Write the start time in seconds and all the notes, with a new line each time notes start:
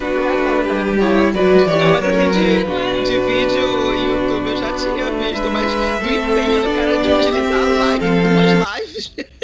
0.00 B3 D4 F#4 B4
0.36 A3
0.63 G4
0.70 G3
1.00 E4 C#5
1.33 F#3 F#4 B4 D5
1.65 E3 G4 C#5
1.99 F#3 C#4 A#4 C#5
2.33 E4 B4
2.66 B2 D4 F#4
4.67 B3
4.99 A3
5.32 G#3 B4 E5
5.99 A3 C4 A4
6.65 B3 D4 D5
7.02 G4
7.31 C4 E5
7.99 F3 A4 F5